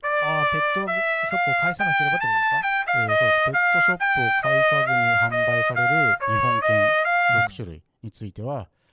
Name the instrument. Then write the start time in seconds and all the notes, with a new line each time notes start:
trumpet
0.03 D5
0.86 E5
1.30 F5
1.78 G5
2.20 A5
2.62 G5
2.86 F5
3.08 D#5
3.53 F5
3.99 G5
4.42 D#5
4.86 F5
5.30 D#5
5.75 F5
6.20 C#5
6.61 D#5
7.04 F5